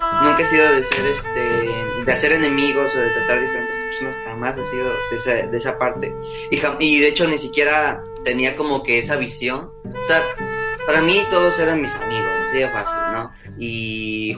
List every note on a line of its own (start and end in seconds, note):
0.00 0.40 E4
0.40 0.80 A4
0.80 1.21 B4
1.23 1.65 A4
1.65 2.05 B4
2.05 4.53 A4
4.56 5.38 B4
5.38 9.93 A4
9.93 10.34 B4
10.36 10.78 A4
10.78 11.15 B4
11.15 11.77 A4
11.81 11.99 G#4
11.99 12.61 A4
12.62 12.82 G#4
12.84 13.25 E4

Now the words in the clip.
nunca he sido de ser, este, de hacer enemigos o de tratar diferentes personas, jamás he sido de esa, de esa parte. Y, y de hecho ni siquiera tenía como que esa visión. O sea, para mí todos eran mis amigos, así de fácil, ¿no? Y